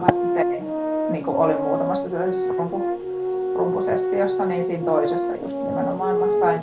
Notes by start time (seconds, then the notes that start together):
0.00 F4
0.58 D#4
1.18 C#4
2.08 F#4
2.68 F4
2.99 F#4
4.78 F4
5.40 C#4
5.99 G#4